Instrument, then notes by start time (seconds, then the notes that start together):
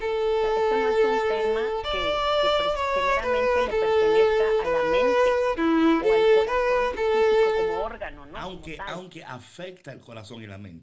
violin
0.00 A4
1.84 D5
2.75 C#5
3.22 B4
3.71 A4
4.64 B4
5.56 E4
6.03 A4
6.47 B4
6.96 A4